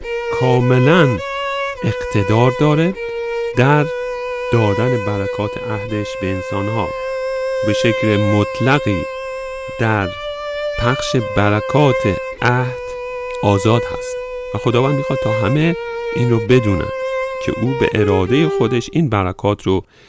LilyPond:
\new Staff \with { instrumentName = "violin" } { \time 4/4 \tempo 4 = 102 ais'4 b'4 cis''4 b'4~ | b'4 ais'4 b'2~ | b'2 c''2~ | c''1~ |
c''4 d''2 c''4~ | c''4 b'2.~ | b'4 c''4. ais'4. | c''2 ais'8 gis'8 g'4 | }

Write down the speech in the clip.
کاملا اقتدار داره در دادن برکات عهدش به انسانها. به شکل مطلقی در پخش برکات عهد آزاد هست. و خداوند می‌خواد تا همه این رو بدونن که او به اراده خودش این برکات رو